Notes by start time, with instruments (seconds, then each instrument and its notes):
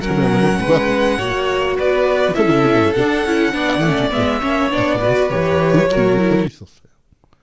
0.00 cello F#3, viola C#4, violin A#4 F#5
0.60 cello G#3, violin B4
1.18 cello A#3, viola F#4, violin C#5
1.77 cello B3, violin B4 D5
2.33 cello C#4, viola E4, violin A4 E5
2.93 cello D4, viola D4, violin F#5
3.25 cello C#4, viola E4
3.52 cello B3, viola D4, violin D5
3.79 cello A3, viola C#4
4.11 cello G#3, viola B3, violin E5
4.39 cello A#3, viola C#4, violin C#5
4.69 cello B3, viola D4, violin D5
5.00 viola F#4, violin B4
5.29 cello E3, viola G4, violin C#5
5.89 cello F#3, viola F#4, violin A#4
6.18 viola E4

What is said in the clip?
참여 안 하면 누가 하겠어요. 그러니까 농민들에게 땅을 줄게 약속을 했습니다. 그 기운이 퍼져 있었어요.